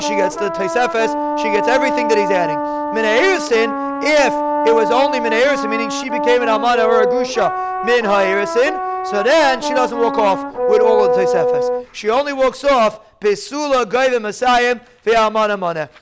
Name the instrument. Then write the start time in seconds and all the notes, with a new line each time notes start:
trombone
0.00 D4
0.35 E4
0.96 D4
3.53 C#4
4.15 D4
5.44 C#4
6.07 D4
6.37 C#4
6.68 B3
7.35 F#4
8.03 E4
8.65 F#4
9.28 E4
9.60 D4
9.90 C#4
10.56 B3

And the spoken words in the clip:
She gets the taisefes. She gets everything that he's adding. Mina if it was only min meaning she became an amana or a gusha min ha'erisin, so then she doesn't walk off with all of the taisefes. She only walks off besula gaive masayim ve'amana mana.